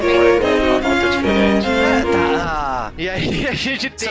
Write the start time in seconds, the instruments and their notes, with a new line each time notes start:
0.00 cello A#3, viola F4, violin A#4 C#5
0.41 cello C4, viola D#4, violin G#4 D#5
0.62 violin F#4
0.81 cello C#4, viola C#4, violin F4 F5
1.21 cello G3, violin A#4 D#5
1.62 cello A3, viola C4, violin C5 F5
2.01 cello A#3, viola C#4, violin F4 A#4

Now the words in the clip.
Não é igual. A nota é diferente. Ah, tá. Ah, e aí a gente tem.